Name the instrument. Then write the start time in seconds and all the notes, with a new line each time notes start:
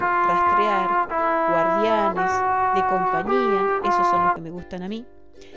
trombone
0.00 F4
1.10 E4
2.16 F#4
3.27 G4
3.82 F4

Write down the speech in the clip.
rastrear, guardianes, de compañía, esos son los que me gustan a mí,